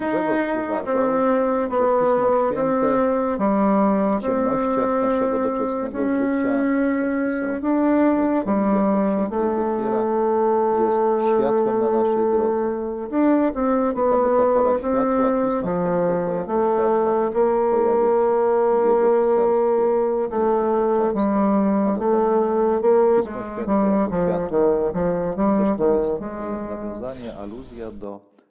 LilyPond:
\new Staff \with { instrumentName = "bassoon" } { \time 4/4 \tempo 4 = 71 dis'4 c'4 b4 c'4 | g4 c'2 cis'4~ | cis'4 d'4 g4 a4~ | a2.~ a8 d'8 |
c'8 b4 c'4 f4 a8~ | a8 ais2.~ ais8 | a4 g4 a4 ais8 gis8 | g8 f8 dis8 f8 g8 dis8 gis4 | }